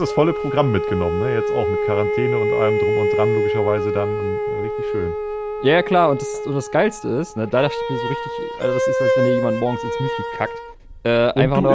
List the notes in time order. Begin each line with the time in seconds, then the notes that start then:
0.00 G#4
7.52 A#4
8.60 C5
9.64 A#4